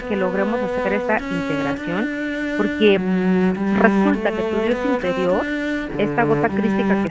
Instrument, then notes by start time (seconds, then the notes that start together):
cello
0.00 B3
1.19 C#4
1.77 D4
2.96 F#3
3.55 G3
4.14 A3
4.71 B3
5.02 C4
5.30 D4
5.93 D3
6.48 G3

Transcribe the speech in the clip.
que logremos hacer esta integración, porque resulta que tu Dios interior, esta gota crística que